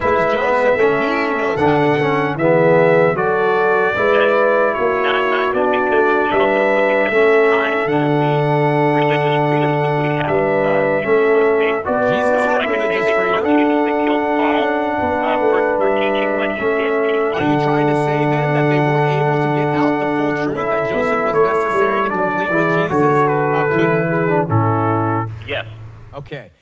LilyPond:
<<
  \new Staff \with { instrumentName = "trumpet" } { \time 4/4 \tempo 4 = 76 e''2 fis''4 e''4 | d''2 cis''4 d''4 | e''2 fis''2~ | fis''4 e''2 d''4 |
e''4 fis''2. | e''2 fis''2~ | fis''2 e''4 cis''4 | d''4 cis''8 b'4. a'4 | }
  \new Staff \with { instrumentName = "horn" } { \time 4/4 b'4 a'2 gis'4 | a'4 b'4 fis'2 | b'4 a'2.~ | a'4 b'4 a'4 b'4 |
a'2. b'4~ | b'4 a'2.~ | a'1~ | a'8 gis'8 a'4. gis'8 e'4 | }
  \new Staff \with { instrumentName = "trombone" } { \time 4/4 e'8 b8 cis'4 d'8 cis'8 b4 | fis'4 e'2 d'4~ | d'4 cis'4 d'2~ | d'2 cis'4 fis'4 |
e'4 d'2.~ | d'4 cis'4 d'2~ | d'2 e'2 | d'8 e'8 fis'4 e'8. d'16 cis'4 | }
  \new Staff \with { instrumentName = "tuba" } { \time 4/4 gis4 a4 d4 e4 | fis4 gis4 ais4 b8 a8 | g4 a4 d2~ | d4 g4 a4 b4 |
cis'4 d'4. cis'8 b8 a8 | g4 a4 d2~ | d4 d'4 cis'8 b8 a8 g8 | fis8 e8 d4 e4 a,4 | }
>>